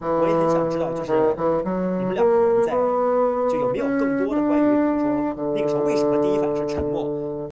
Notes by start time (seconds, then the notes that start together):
0.00 E3
1.06 D#3
1.36 E3
1.63 F#3
2.16 A#3
2.68 B3
3.75 C#4
4.29 D4
5.35 D3